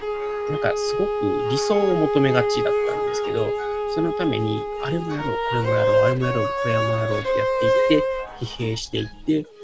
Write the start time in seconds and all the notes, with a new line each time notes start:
0.00 G#4
5.17 A#4
5.64 C5
6.21 C#5
7.24 C5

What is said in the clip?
なんかすごく理想を求めがちだったんですけど、そのために、あれもやろう、これもやろう、あれもやろう、これもやろうってやっていって、疲弊していって、